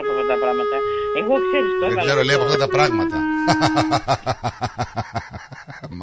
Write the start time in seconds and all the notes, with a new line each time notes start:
0.00 G#4
1.32 F#4
2.00 G#4
2.12 A4
2.24 G#4
2.67 F#4
2.88 E4
3.09 D#4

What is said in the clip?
από αυτά τα πράγματα. Εγώ ξέρεις το Δεν έβαλα ξέρω, λέει από στο- αυτά τα πράγματα. Μ'